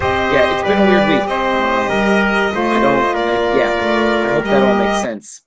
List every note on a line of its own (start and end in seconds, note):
0.00 0.63 C4
0.00 2.51 G4
0.00 0.62 C5
0.00 0.64 D#5
0.62 1.25 G3
0.62 1.25 B4
0.62 1.27 D5
1.25 1.88 C4
1.25 1.89 C5
1.25 3.15 D#5
1.89 2.52 G3
1.89 2.52 A#4
2.51 3.16 A3
2.51 4.41 F4
2.51 3.13 C5
3.13 3.79 A#3
3.13 5.02 A#4
3.13 4.42 D5
3.80 4.41 A3
4.41 5.04 G3
4.41 5.05 G4
4.41 5.05 D#5